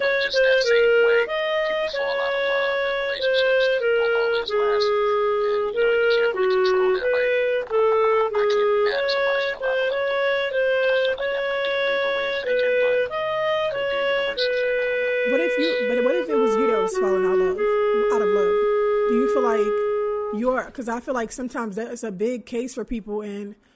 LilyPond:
\new Staff \with { instrumentName = "clarinet" } { \time 4/4 \tempo 4 = 94 cis''8 c''8 ais'4 dis''4 cis''4~ | cis''4 c''4 ais'4 gis'4~ | gis'4 ais'4 fis'4 b'4 | a'4 gis'4 cis''4 c''8 cis''8~ |
cis''8 c''4 cis''2 b'8~ | b'8 dis''4 cis''4 b'4.~ | b'4. a'4 fis'4 gis'8~ | gis'1 | }